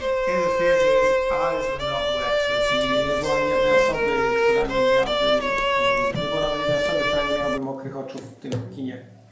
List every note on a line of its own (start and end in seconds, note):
0.00 1.79 C5
1.79 3.23 D5
3.23 3.92 C5
3.92 4.65 A#4
4.69 5.05 C5
5.05 5.40 D5
5.40 6.12 C#5
6.14 7.58 D5